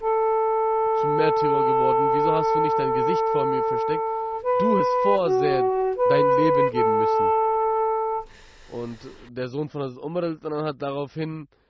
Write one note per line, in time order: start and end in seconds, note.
0.00 4.42 A4
4.42 5.19 B4
5.21 5.95 F#4
5.95 6.71 B4
6.71 8.25 A4